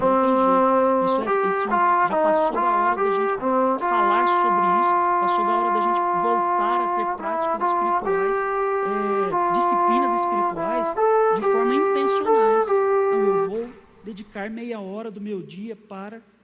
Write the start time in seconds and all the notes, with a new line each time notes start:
0.00 C4
1.26 G4
1.70 F4
2.10 D#4
2.55 F4
2.96 G4
3.40 C4
3.80 F4
7.19 E4
7.59 F4
8.05 G4
9.31 F4
10.56 E4
10.96 A4
11.41 G4
12.25 A4
12.67 G4